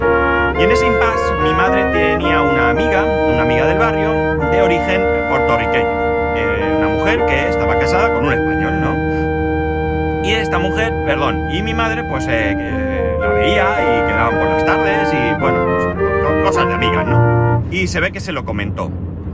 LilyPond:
<<
  \new Staff \with { instrumentName = "trumpet" } { \time 4/4 \tempo 4 = 109 ais'4 f''4 cis''4 dis''4 | f''4 g''2. | f''1 | g''4 f''2 g''4~ |
g''1~ | g''1 | f''2 g''2 | f''8 dis''8 d''8 dis''8 c''4 ais'4 | }
  \new Staff \with { instrumentName = "horn" } { \time 4/4 f'4 c''4. ais'4 gis'8 | ais'1~ | ais'1~ | ais'1~ |
ais'1~ | ais'2. c''4~ | c''4 ais'2. | a'4 ais'4. a'8 f'4 | }
  \new Staff \with { instrumentName = "trombone" } { \time 4/4 cis'4 f'4. fis'4 gis'8 | f'4 dis'2. | d'1 | dis'4 d'2 dis'4~ |
dis'1~ | dis'1~ | dis'4 d'4 dis'4 d'4 | c'4 g'4 f'8. dis'16 d'4 | }
  \new Staff \with { instrumentName = "tuba" } { \time 4/4 ais4 a4 ais4 c'4 | d'4 dis'4 dis2 | ais1 | dis'4 ais2 dis4~ |
dis1~ | dis2 dis'8 d'8 c'8 ais8 | gis4 ais4 dis2 | f4 g8 dis8 f4 ais,4 | }
>>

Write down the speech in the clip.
Y en ese impasse mi madre tenía una amiga, una amiga del barrio, de origen puertorriqueño. Eh, una mujer que estaba casada con un español, ¿no? Y esta mujer, perdón, y mi madre, pues eh, la veía y quedaban por las tardes y bueno, pues cosas de amigas, ¿no? Y se ve que se lo comentó.